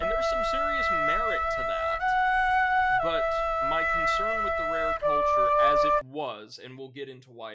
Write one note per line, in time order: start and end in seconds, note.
0.00 1.99 E5
1.99 2.99 F#5
2.99 4.99 E5
5.01 6.01 D5